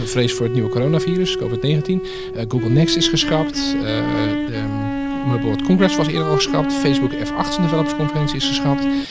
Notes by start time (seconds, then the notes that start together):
0.00 F#4
2.57 E4
3.21 D4
3.53 C#4
3.86 D4
4.52 C#4
5.78 D4
6.13 G4
6.45 C#4
7.10 D4
8.40 C#4